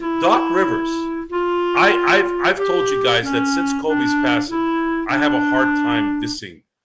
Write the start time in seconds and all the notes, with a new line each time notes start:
0.00 E4
1.29 F4
2.56 G4
3.21 C#4
3.85 D4
4.47 E4
5.07 D4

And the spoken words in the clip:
Doc Rivers, I I've I've told you guys that since Kobe's passing, I have a hard time dissing